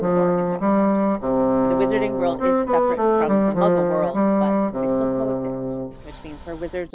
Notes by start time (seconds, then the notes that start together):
0.00 F3
0.59 G3
1.20 C3
2.39 C4
2.66 B3
2.96 A3
3.27 G3
3.54 F3
4.13 G3
4.71 C3